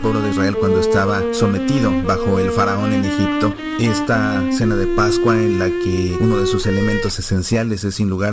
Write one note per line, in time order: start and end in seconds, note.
0.00 0.51 C#4
0.53 1.03 A3
1.03 1.53 A#3
1.53 2.03 C4
2.03 2.78 A#3
2.78 3.02 C4
3.02 3.53 D4
3.58 3.83 D#4
3.83 4.09 D4
4.09 4.60 C4
4.60 6.09 F4
6.09 6.60 F#4
6.64 7.10 A#4